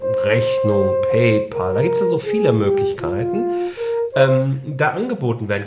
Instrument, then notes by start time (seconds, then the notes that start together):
horn
0.00 C5
1.52 A#4
2.23 G#4
2.59 G4
2.99 F4
3.76 A#4
4.12 C5